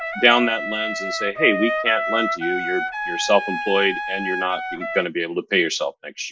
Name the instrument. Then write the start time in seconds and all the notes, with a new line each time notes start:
trumpet
0.00 E5
0.12 F#5
0.27 E5
1.35 D#5
1.84 E5
2.39 F#5
2.91 G#5
4.50 F#5
4.80 E5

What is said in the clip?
down that lens and say, Hey, we can't lend to you. You're, you're self employed and you're not going to be able to pay yourself next